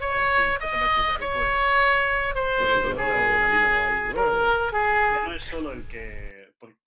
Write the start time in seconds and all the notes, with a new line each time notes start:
0.00 C#5
0.60 D#5
1.20 C#5
2.34 C5
2.97 G#4
4.15 A#4
4.72 G#4